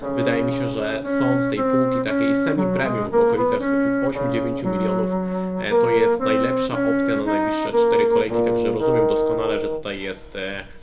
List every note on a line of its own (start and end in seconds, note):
0.00 1.02 C#3
1.02 1.54 C#4
1.56 2.05 C4
2.05 2.56 C#4
2.56 2.82 F#3
2.82 3.08 G#3
3.11 3.36 A#3
3.36 3.58 B3
3.58 4.10 C#4
4.13 4.63 C#3
4.63 5.66 F#3
5.69 6.18 A#3
6.18 6.70 C4
6.71 7.23 C#4
7.25 7.72 D#4
7.72 8.23 A#3
8.28 8.78 A#2
8.78 9.82 D#3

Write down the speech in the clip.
Wydaje mi się, że Son z tej półki takiej semi-premium w okolicach 8-9 milionów e, to jest najlepsza opcja na najbliższe cztery kolejki. Także rozumiem doskonale, że tutaj jest